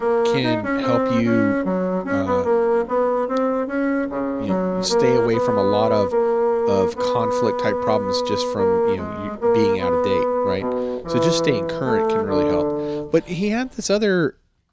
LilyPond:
\new Staff \with { instrumentName = "bassoon" } { \time 4/4 \tempo 4 = 147 ais4 dis'8 cis'8 c'4 cis'4 | fis4 cis'8 b8 ais4 b4 | c'4 cis'4 cis4 fis4 | ais4 b2 ais4~ |
ais4 b2.~ | b4 ais4 gis4 ais4 | b2 b,4 e4~ | e4 a4 d2 | }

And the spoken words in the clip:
can help you, uh, you know, stay away from a lot of of conflict type problems just from you know you being out of date, right? So just staying current can really help. But he had this other